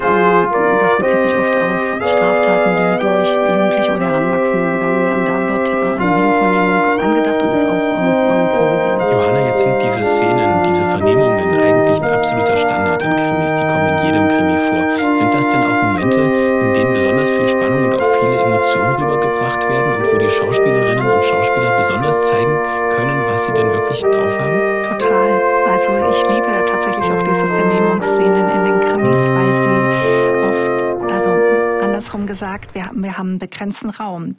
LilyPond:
<<
  \new Staff \with { instrumentName = "trumpet" } { \time 4/4 \tempo 4 = 60 c''8 d''8 dis''4 f''4 g''4 | e''2 f''4 g''4~ | g''4 f''2 dis''4 | f''4 g''2 f''4 |
dis''2 f''4 d''4~ | d''8 dis''8 f''4 d''2 | dis''4 c''4 d''4 c''4 | ais'4 dis''2 d''4 | }
  \new Staff \with { instrumentName = "horn" } { \time 4/4 gis'8 ais'8 c''4 d''8. dis''16 d''4 | c''2 ais'2 | c''2 f'4 g'4 | ais'1 |
c''2. ais'4~ | ais'4 c''4 ais'2~ | ais'4 c''4. ais'8 a'16 ais'16 a'8 | g'2 f'2 | }
  \new Staff \with { instrumentName = "trombone" } { \time 4/4 f'4 g'4 gis'4 g'4~ | g'2 f'4 dis'4~ | dis'2 d'4 dis'4~ | dis'8 d'8 dis'2 f'4 |
g'2 f'2 | g'4 f'2. | g'4 f'2~ f'8 dis'8 | d'4 c'2 ais4 | }
  \new Staff \with { instrumentName = "tuba" } { \time 4/4 f'4 c'4 b2 | c'2 d'4 dis'8 d'8 | c'8 ais8 gis8 g8 gis8 f8 g8 dis8 | ais4 dis4 dis'4 d'4 |
c'2 a4 ais4 | a8 g8 a4 ais4. a8 | g4 a4 ais4 f4 | g4 c4 a4 ais4 | }
>>